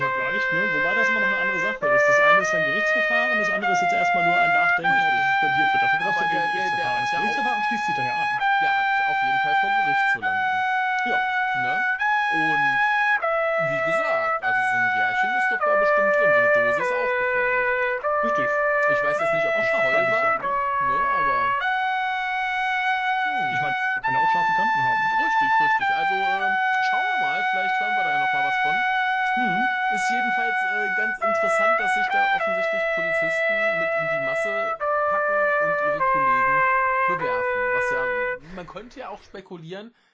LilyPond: \new Staff \with { instrumentName = "trumpet" } { \time 4/4 \tempo 4 = 50 c''4. d''8 dis''4 f''4 | g''4 gis''2 g''4~ | g''8 fis''4. gis''4 e''4 | fis''4 d''4 b'4 d''4 |
e''4 cis''4 fis''2 | a''4. g''8 fis''2~ | fis''2 e''8 fis''16 g''16 e''4~ | e''4 d''4 c''4 b'4 | }